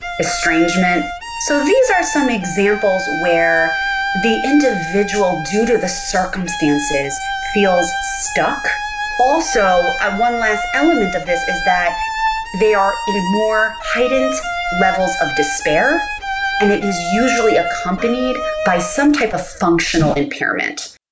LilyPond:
\new Staff \with { instrumentName = "violin" } { \time 4/4 \tempo 4 = 100 f''2 ais''4 a''4 | g''1~ | g''2~ g''8. gis''4 g''16~ | g''4.~ g''16 gis''2 g''16~ |
g''8. f''2 g''4 a''16~ | a''8. ais''2~ ais''16 dis''4 | f''4 g''4 gis''4 g''4 | f''2 dis''2 | }